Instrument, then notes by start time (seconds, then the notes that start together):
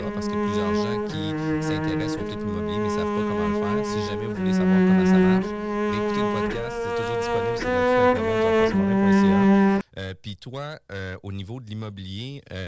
cello
0.00 G#3
1.09 D#3
2.17 G#3
4.35 F#3
5.41 G#3
6.52 A#3
7.63 B3
8.16 A3
8.72 G3